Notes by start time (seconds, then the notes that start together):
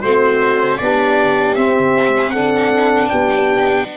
0.00 A3 C4 F#4 C5
0.77 B3 D4 G4 D5
1.54 C4 E5
2.30 D4 A4 F#5
3.09 B3 G4 G5